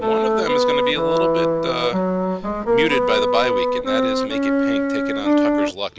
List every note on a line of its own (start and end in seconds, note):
0.00 0.45 A3
0.45 0.92 B3
0.95 1.90 E3
1.91 2.39 F#3
2.43 2.65 G#3
2.65 2.87 A#3
2.87 3.83 B3
3.84 4.28 C4
4.28 5.23 C#4
5.23 5.70 D4